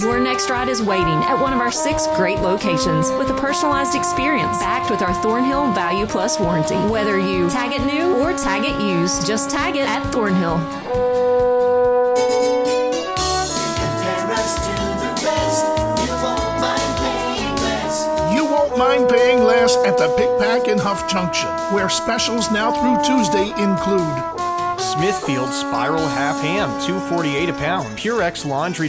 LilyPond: \new Staff \with { instrumentName = "trombone" } { \time 4/4 \tempo 4 = 69 g'4 f'4 dis'4 c'4 | f'2. dis'4 | cis'1~ | cis'8 b2~ b8 fis'8 e'8~ |
e'4. dis'4 e'4. | cis'8 dis'4 b2~ b8 | e'2 d'4 e'4 | f'8 fis'8 cis'2. | }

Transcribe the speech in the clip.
Your next ride is waiting at one of our six great locations with a personal personalized experience backed with our Thornhill Value Plus warranty. Whether you tag it new or tag it used, just tag it at Thornhill. You won't mind paying less at the Pic Pac in Huff Junction, where specials now through Tuesday include Smithfield Spiral Half Ham, 248 a pound. Purex Laundry